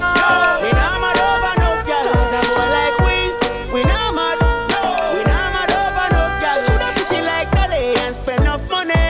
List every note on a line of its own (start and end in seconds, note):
0.00 0.58 F4
0.58 0.89 G4
0.92 1.53 A#4
1.54 1.84 A4
1.84 3.67 A#4
3.67 3.98 C5
3.98 4.90 A#4
4.91 7.97 G4